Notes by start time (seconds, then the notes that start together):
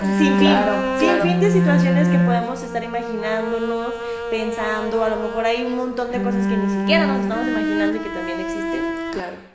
0.00 G3
0.58 C4
1.21 F3
2.42 A#3
6.13 G3
7.32 D#4
7.93 E4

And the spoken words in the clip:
Sin fin, sin fin de situaciones que podemos estar imaginándonos, pensando, a lo mejor hay un montón de cosas que ni siquiera nos estamos imaginando y que también existen. Claro.